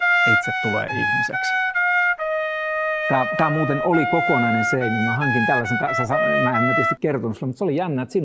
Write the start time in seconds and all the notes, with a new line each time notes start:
0.00 F5
0.42 F#5
0.87 G#5
1.32 F#5
1.74 F5
2.18 D#5
3.92 F5
4.80 F#5
5.20 G#5
5.64 F#5
5.86 E5
6.10 D#5
6.52 E5